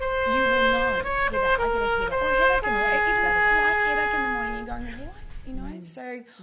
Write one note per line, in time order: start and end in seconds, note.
0.00 1.04 C5
1.04 1.30 C#5
1.32 1.58 C5
1.58 2.10 A#4
2.10 2.62 C5
2.62 4.71 G#4